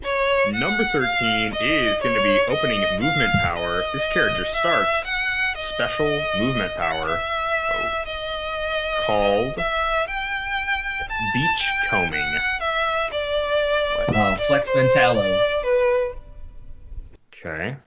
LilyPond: \new Staff \with { instrumentName = "violin" } { \time 4/4 \tempo 4 = 119 cis''4 fis''4 f''4 dis''4 | cis''4 dis''4 f''4 dis''4~ | dis''4 e''4 fis''4 dis''4~ | dis''4. e''16 fis''16 e''2 |
dis''2. e''4 | g''2 a''4 g''4 | fis''4 e''4 d''2 | e''8 d''8 c''4 d''4 b'4 | }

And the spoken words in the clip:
Number 13 is going to be opening movement power. This character starts special movement power Oh. called beach combing. What? Oh, Flex Mentallo. Okay.